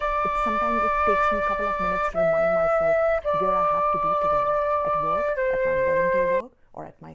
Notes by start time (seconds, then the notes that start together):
0.00 D5
2.14 E5
3.23 D5
5.36 C5